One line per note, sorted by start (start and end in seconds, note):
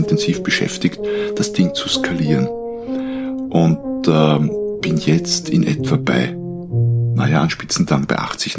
0.00 0.32 G#3
0.33 0.96 F#3
0.96 1.57 G#3
1.57 1.89 C#4
1.93 2.25 C4
2.25 2.86 A#3
2.86 3.50 C4
3.53 3.83 C#4
3.83 4.15 C4
4.15 4.46 A#3
4.46 4.78 G#3
4.81 5.13 F#3
5.13 5.42 F3
5.42 5.74 D#3
5.77 6.06 C3
6.06 6.70 F3
6.71 7.35 A#2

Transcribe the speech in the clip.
intensiv beschäftigt, das Ding zu skalieren. Und ähm, bin jetzt in etwa bei, naja, an Spitzentagen bei 80,